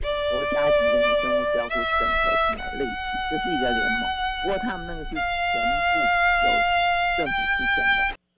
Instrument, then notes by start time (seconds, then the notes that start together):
violin
0.03 D5
1.69 E5
2.58 F#5
5.14 F5
7.25 G5